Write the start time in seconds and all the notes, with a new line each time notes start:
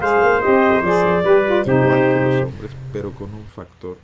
0.00 G#3 G#4 C5 F5
0.22 A#3
0.41 C4 G4 D#5
0.82 F3 G#4 D5
1.24 G3 G4 B4
1.45 F4
1.65 C3 D#4 G4 C5